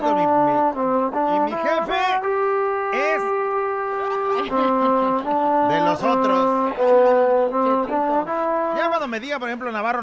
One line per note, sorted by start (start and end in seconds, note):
0.00 0.74 D4
0.74 1.11 C4
1.13 1.50 D4
1.50 1.88 E4
1.89 2.23 F#4
2.23 4.48 G4
4.49 5.24 C4
5.24 5.99 D4
5.99 6.74 C4
6.75 7.50 B3
7.50 7.88 C4
7.89 8.26 D4
8.26 9.01 E4